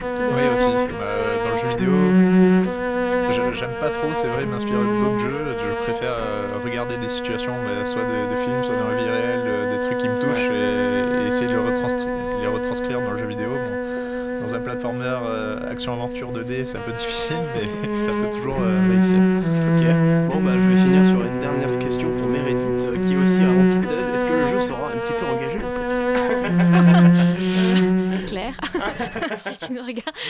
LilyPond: \new Staff \with { instrumentName = "cello" } { \time 4/4 \tempo 4 = 68 b4 ais4 fis4 b4 | ais4 gis4 ais4 b4~ | b1~ | b1~ |
b2. ais4 | gis4 fis4 e4 fis4 | b,2 fis4 b4 | ais4 b4 f4 fis4 | }